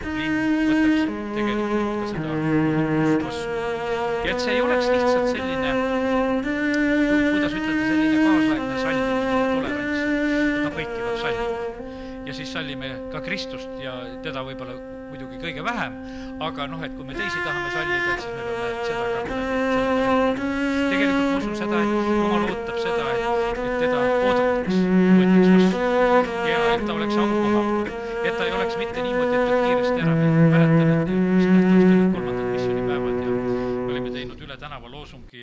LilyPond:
\new Staff \with { instrumentName = "cello" } { \time 4/4 \tempo 4 = 56 dis'4 gis4 dis4 ais4 | b4 c'4 d'4 dis'4 | c'4 d'4 ais4 c'4~ | c'1 |
f'4 ais4 c'4 cis'4 | gis4 ais4 b4 fis4 | b8 ais8 gis4 ais4 b4 | e4 fis4 b,2 | }